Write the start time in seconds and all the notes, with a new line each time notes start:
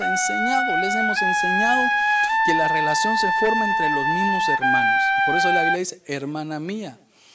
0.00 F#5
1.15 G#5
2.28 A5
4.60 G5